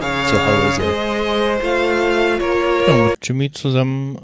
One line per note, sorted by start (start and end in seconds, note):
0.00 0.79 C#3
0.00 1.58 G#4
0.00 0.80 C#5
0.00 0.78 F5
0.78 1.60 G#3
0.78 2.38 C5
0.78 1.57 D#5
1.61 2.40 A3
1.61 3.15 F4
1.61 2.39 F5
2.39 3.15 A#3
2.39 3.15 A#4
2.39 3.15 C#5